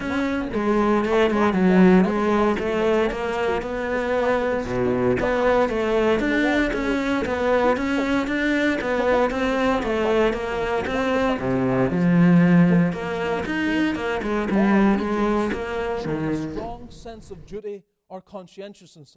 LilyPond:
\new Staff \with { instrumentName = "cello" } { \time 4/4 \tempo 4 = 116 cis'4 gis4 a8 gis8 fis4 | gis4 a4 ais4 b4~ | b4 b,4 b4 a4 | d'4 cis'4 b4 cis'4 |
d'4 b4 c'4 a4 | ais4 c'4 c4 f4~ | f4 ais4 dis'4 ais8 gis8 | g4 gis4 ais4 dis4 | }